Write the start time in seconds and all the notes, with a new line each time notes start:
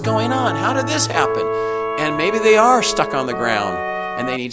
0.00 A2 C#4 E4 A4
1.12 A3 E4 A4 C#5
2.21 G#3
3.30 F#3 F#4 D#5